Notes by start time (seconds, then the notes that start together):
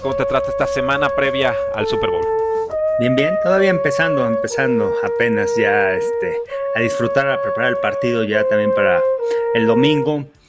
0.00 C#5
1.79 A4
2.70 D#5
3.58 C#5
4.50 A#4
6.48 C#5
8.30 C5
9.19 A#4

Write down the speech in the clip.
¿Cómo te trata esta semana previa al Super Bowl? Bien, bien, todavía empezando, empezando apenas ya este, a disfrutar, a preparar el partido ya también para el domingo,